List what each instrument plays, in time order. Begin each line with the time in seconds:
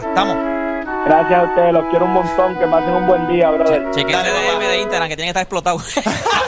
0.00 bassoon C#4, clarinet E4, oboe A4, flute E5
0.43 oboe G#4
0.82 bassoon D#4, oboe F#4, clarinet F#4, flute A5
1.67 clarinet E4, bassoon E4, oboe B4, flute G#5
2.52 bassoon B3, clarinet D#4, flute F#5
3.36 bassoon C#4, clarinet E4, flute E5
3.81 clarinet F#4, oboe A#4
4.23 bassoon B3, clarinet G#4, oboe B4